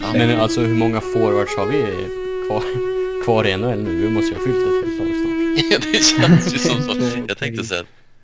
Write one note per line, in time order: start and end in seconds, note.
0.00 0.46 D#4
0.46 0.95 E4
1.00 1.46 F#4
1.46 1.92 G#4
1.92 3.84 F#4
3.84 4.33 E4
4.35 4.83 F#4
4.83 5.80 E4
5.80 6.26 D#4
6.26 7.23 B3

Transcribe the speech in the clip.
Ja, men alltså hur många forwards har vi kvar, kvar i NHL nu? Vi måste ju ha fyllt ett helt lag snart. det känns ju som så. Jag tänkte säga,